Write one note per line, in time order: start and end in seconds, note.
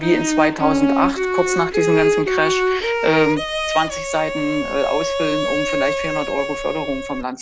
0.00 0.56 D#4
0.59 1.14 C#4
1.16 1.71 F#4
1.72 2.26 G#4
2.26 2.81 F#4
2.81 3.36 A#4
3.36 3.89 D#5
3.89 7.22 C#5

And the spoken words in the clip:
wie in 2008, kurz nach diesem ganzen Crash, 20 ähm, Seiten äh, ausfüllen, um vielleicht 400 Euro Förderung vom Land